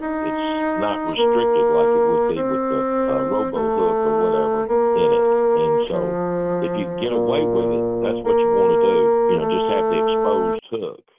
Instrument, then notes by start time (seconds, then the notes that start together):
bassoon
0.00 D#4
1.16 A#3
2.35 C4
3.54 A3
4.67 A#3
5.91 F3
7.07 A#2
8.24 A#3
9.40 A3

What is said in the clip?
it's not restricted like it would be with the uh, robo hook or whatever in it. And so if you can get away with it, that's what you want to do. You know, just have the exposed hook.